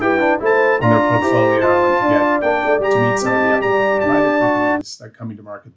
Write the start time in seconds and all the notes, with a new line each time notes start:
0.00 E4 G4 B4 G5
0.19 D4
0.39 A3 E4 C5 A5
0.81 D4 F4 D5 A#5
1.21 E4 G4 C5
1.60 F4 A5
2.01 D4 D5
2.40 A#3 D4 G5
2.65 A3
2.79 G3 G4 A#5
3.21 C4 D#5 A5
3.60 G3 D5 A#5
4.00 D4 A5
4.40 F#4